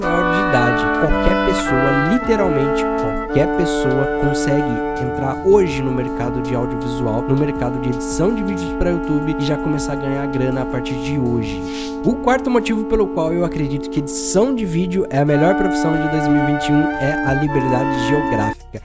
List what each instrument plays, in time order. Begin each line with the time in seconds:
0.00 bassoon B3, clarinet D4, oboe F#4, flute D5
0.54 bassoon A3
1.07 bassoon G3, oboe B4, flute E5
1.64 bassoon E3, oboe G4
2.18 bassoon A3, clarinet C#4, oboe A4
3.26 bassoon D3, clarinet D4, flute F#5
5.45 bassoon A3, clarinet C#4, flute E5
15.26 clarinet D4, bassoon D4, flute F#5
16.89 flute G5
17.46 bassoon C#4, clarinet E4, flute A5